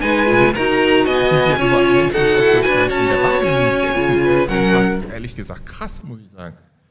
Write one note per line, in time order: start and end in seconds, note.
0.00 0.55 G#3
0.00 0.26 D#4
0.00 0.54 B4
0.00 0.53 G#5
0.26 0.52 F4
0.54 1.06 D#4
0.54 1.59 F#4
0.54 1.05 A#4
0.54 1.05 A#5
1.05 1.56 B3
1.05 1.57 D#5
1.05 2.10 G#5
1.56 2.09 C#4
1.56 2.12 F4
1.56 2.10 C#5
2.12 2.39 D#4
2.12 3.94 F#4
2.12 2.64 A4
2.12 2.62 F#5
2.39 2.65 E4
2.62 2.90 D4
2.62 2.88 B4
2.62 2.88 G#5
2.88 3.15 C#4
2.88 4.19 C#5
2.88 3.42 A5
3.15 3.41 B3
3.43 3.95 C#4
3.43 4.47 G#5
3.94 4.48 C#3
3.94 4.46 F4
4.23 4.49 B4
4.47 5.01 F#3
4.47 5.00 C#4
4.47 5.01 A#4
4.47 5.00 F#5